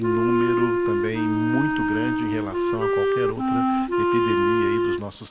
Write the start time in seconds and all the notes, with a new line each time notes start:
0.00 F4
1.11 D#4
2.50 F4
2.77 G4
3.34 C4
3.88 F4